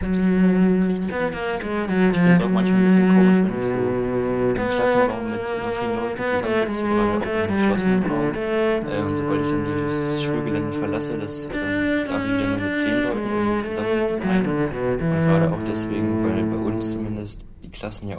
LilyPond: \new Staff \with { instrumentName = "cello" } { \time 4/4 \tempo 4 = 112 fis2 b8 ais8 gis8 fis8 | f8 fis2 b,4.~ | b,8 b4 ais2 b8 | a8 gis4 a8 g8 fis8 d8 a8~ |
a8 d2.~ d8~ | d4. d'4 cis'4 d'8~ | d'8 gis4 a4 fis8 d8 b,8 | e4 a,2. | }